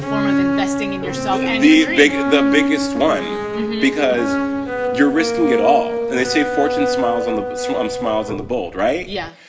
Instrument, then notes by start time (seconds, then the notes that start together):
double bass
0.00 C#4
1.08 C4
2.06 C#4
3.08 G#3
4.16 C#4
4.66 B3
5.16 A#3
6.22 B3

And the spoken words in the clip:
form of investing in yourself and the your big, the biggest one, Mm-hmm. because you're risking it all. And they say fortune smiles on the, um, smiles on the bold, right? Yeah.